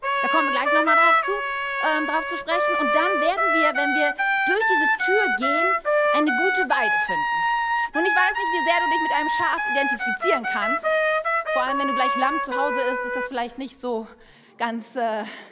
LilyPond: \new Staff \with { instrumentName = "trumpet" } { \time 4/4 \tempo 4 = 144 cis''4. d''8 e''4 cis''4~ | cis''2 d''2 | e''4 fis''4 g''4 a''4 | fis''4 e''4 d''4 fis''4 |
gis''4 ais''2 gis''4 | ais''2. gis''4 | fis''8 e''8 fis''8 e''8 dis''4 e''8 dis''8 | cis''2 b'2 | }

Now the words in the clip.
Da kommen wir gleich nochmal drauf zu, ähm, drauf zu sprechen. Und dann werden wir, wenn wir durch diese Tür gehen, eine gute Weide finden. Nun, ich weiß nicht, wie sehr du dich mit einem Schaf identifizieren kannst. Vor allem, wenn du gleich Lamm zu Hause isst, ist das vielleicht nicht so ganz äh,